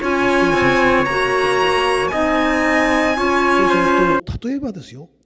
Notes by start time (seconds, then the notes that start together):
0.00 C#4 F4 C#5 G#5
0.53 C4
1.05 A#3 F#4 A#5
2.07 C4 D#4 D#5 G#5
3.16 C#4 F4 C#5
3.69 C5